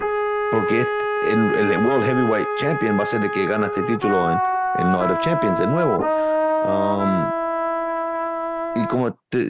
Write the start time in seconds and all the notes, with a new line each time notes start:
0.00 G#4
4.00 F#4
4.99 E4
6.00 D#4
6.98 E4